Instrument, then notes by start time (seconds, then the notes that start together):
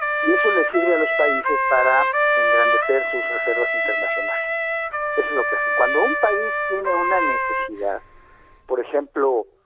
trumpet
0.00 D5
0.73 E5
1.44 C5
2.12 D5
2.81 E5
4.92 D5
6.84 C5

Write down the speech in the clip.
Y eso le sirve a los países para engrandecer sus reservas internacionales. Eso es lo que hacen. Cuando un país tiene una necesidad, por ejemplo,